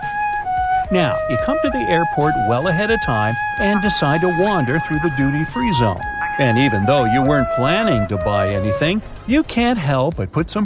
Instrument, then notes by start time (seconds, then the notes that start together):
flute
0.00 G#5
0.43 F#5
0.86 D#5
1.71 G#5
2.13 F#5
2.56 G#5
5.52 A#5
5.98 G#5
6.82 F#5
7.23 E5
8.12 D#5
8.51 C#5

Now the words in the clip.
Now, you come to the airport well ahead of time and decide to wander through the duty free zone. And even though you weren't planning to buy anything, you can't help but put some